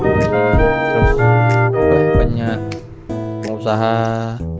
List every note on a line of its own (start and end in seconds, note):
0.00 0.25 G3
0.00 1.17 D#4
0.00 0.30 A#4
0.00 0.31 D#5
0.25 0.54 G#3
0.31 0.56 C5
0.31 0.57 F5
0.56 1.17 A#3
0.56 0.85 A#4
0.56 1.15 G5
0.86 1.44 G#4
1.17 1.75 A#2
1.17 1.72 D4
1.17 1.72 F5
1.44 2.31 G4
1.72 2.33 D#3
1.72 2.30 A#3
1.72 2.30 D#5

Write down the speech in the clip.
Hmm, terus oh ya, banyak pengusaha